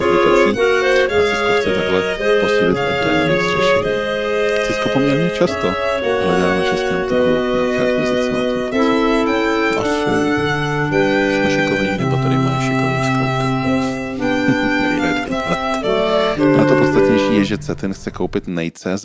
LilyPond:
<<
  \new Staff \with { instrumentName = "violin" } { \time 4/4 \tempo 4 = 110 cis''4 fis''4 f''4 dis''4~ | dis''4 f''4 cis''4 dis''4~ | dis''2 e''4 fis''4~ | fis''4 dis''2. |
e''4 g''4 fis''2 | g''2 e''2~ | e''2 g''4. f''8 | e''4 d''4 c''4 b'4 | }
  \new Staff \with { instrumentName = "clarinet" } { \time 4/4 gis'4 ais'8 c''8 cis''2 | c''4 cis''2 c''4~ | c''2 cis''2~ | cis''4 b'2. |
a'1 | b'2 g'2~ | g'1~ | g'4 a'4 g'8 fis'8 g'4 | }
  \new Staff \with { instrumentName = "clarinet" } { \time 4/4 f'4 fis'4 gis'4 ais'4 | gis'1~ | gis'2. fis'4~ | fis'1 |
e'2 d'2~ | d'2 c'2~ | c'2 d'2 | c'4 a4 d'2 | }
  \new Staff \with { instrumentName = "tuba" } { \time 4/4 cis'8 c'8 ais4 gis4 fis4 | gis4 cis8 dis8 f8 fis8 gis4~ | gis2 cis'4 ais4~ | ais4 b2. |
c'4 cis'4 d'4 d4 | g2 c2~ | c4 c'4 b2 | c'4 fis4 d4 g4 | }
>>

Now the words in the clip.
aplikací a Cisco chce takhle posílit App Dynamics řešení. Cisco poměrně často hledá na českém trhu nějaké akvizice, mám ten pocit. Asi jsme šikovní, nebo tady mají šikovní skauty, který hledají talenty. No a to podstatnější je, že CETIN chce koupit Nej.cz,